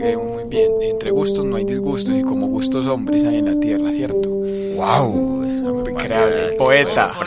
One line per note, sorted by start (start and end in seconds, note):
0.00 0.51 A#3
0.53 1.04 A3
1.04 2.05 G3
2.05 3.06 C4
3.06 4.07 D4
4.08 5.10 G3
5.11 5.62 C4
5.62 6.12 B3
6.12 7.14 A3